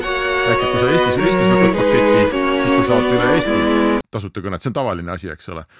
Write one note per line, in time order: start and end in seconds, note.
0.00 0.60 A#3
0.00 1.60 F#4
0.00 0.85 C#5
0.00 0.57 F#5
0.58 1.17 B3
0.58 1.15 D#5
0.85 1.13 B4
1.16 1.73 F#3
1.16 1.72 A#4
1.16 1.74 C#5
1.60 1.72 E4
1.72 2.27 G#3
1.72 2.29 D#4
1.72 2.30 G#4
1.72 2.31 B4
2.27 2.85 A#3
2.27 2.86 C#4
2.27 3.44 F#4
2.27 2.87 C#5
2.85 3.43 B3
2.85 3.15 B3
2.85 4.01 D5
3.15 3.44 D4
3.44 4.01 G#3
3.44 4.01 B3
3.44 4.01 E4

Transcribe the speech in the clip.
ehk et kui sa Eestis, Eestis võtad paketi, siis sa saad üle Eesti tasuta kõnet, see on tavaline asi, eks ole.